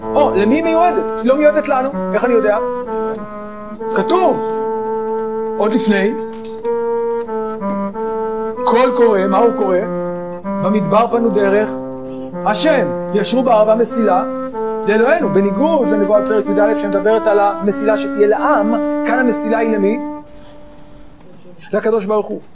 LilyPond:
\new Staff \with { instrumentName = "bassoon" } { \time 4/4 \tempo 4 = 95 a,4 a4 gis4 fis8 c'8 | b8 a8 gis4 a2~ | a2~ a8 ais4 a8 | g8 a4 b4 c'4 f8~ |
f8 g4 c2 f8~ | f2 c'4 a4 | g4 d'8 c'8 d'4 e'4 | cis'4 d'2. | }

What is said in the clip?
או, למי היא מיועדת? היא לא מיועדת לנו, איך אני יודע? כתוב! עוד לפני, קול קורא, מה הוא קורא? במדבר פנו דרך השם, ישרו בערבה מסילה לאלוהינו, בניגוד לנבואה בפרק י"א שמדברת על המסילה שתהיה לעם, כאן המסילה היא למי? לקדוש ברוך הוא.